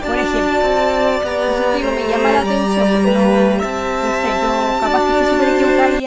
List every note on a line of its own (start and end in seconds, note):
0.00 0.61 D4
0.00 1.23 F#4
0.00 1.80 D5
0.00 1.23 A5
0.61 1.22 C4
1.23 1.81 B3
1.23 4.80 G4
1.23 3.61 A#5
1.80 2.41 A3
1.80 2.40 C5
2.42 3.62 G3
2.42 3.04 D5
3.04 3.59 B4
3.59 4.82 C4
3.59 4.79 E5
3.59 6.00 A5
4.80 6.00 D4
4.80 6.00 F#4
4.80 5.40 D5
5.40 6.00 C5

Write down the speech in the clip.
por ejemplo. Por eso te digo, me llama la atención, porque no, no sé, yo capaz que esté súper equivocada y